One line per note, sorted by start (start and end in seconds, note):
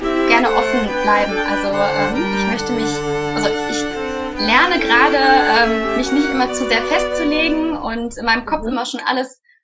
0.00 0.41 C4
0.00 0.42 E4
0.00 0.42 G4
0.00 0.45 E5
0.41 0.83 A3
0.41 0.85 A4
0.41 0.86 C5
0.41 0.87 F#5
0.86 1.07 B3
0.86 4.76 D4
0.86 1.28 B4
0.86 1.71 G5
1.10 1.27 C4
1.27 1.70 D4
1.27 1.46 A4
1.46 1.67 B4
1.71 2.12 D3
1.71 2.12 C5
1.71 2.14 F#5
2.12 2.54 G3
2.12 2.55 A#4
2.12 2.55 G5
2.55 3.51 D3
2.55 4.35 A4
2.55 4.35 F#5
3.51 3.93 D4
3.94 4.32 C4
4.32 4.75 B3
4.32 4.76 B4
4.32 5.20 G5
4.76 5.19 C#4
4.76 5.19 E4
4.76 5.82 A4
5.19 5.61 D4
5.19 5.62 F#5
5.62 6.02 A3
5.62 6.46 C#4
5.62 6.03 E5
5.82 6.02 G4
6.02 6.44 A#3
6.02 7.71 F#4
6.02 6.45 F#5
6.46 7.73 B3
6.46 7.74 B3
6.46 7.74 D5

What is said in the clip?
gerne offen bleiben. Also ähm, mhm. ich möchte mich, also ich lerne gerade, ähm, mich nicht immer zu sehr festzulegen und in meinem Kopf mhm. immer schon alles